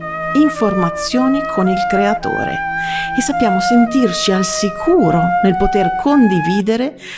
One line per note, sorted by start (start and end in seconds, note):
0.00 0.54 D#5
0.54 1.09 D5
1.10 1.64 D#5
1.64 2.19 F5
2.21 3.30 G5
3.30 3.85 F5
3.85 4.95 D#5
4.96 5.48 F5
5.48 6.03 F#5
6.06 6.60 G#5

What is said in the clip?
informazioni con il creatore. E sappiamo sentirci al sicuro nel poter condividere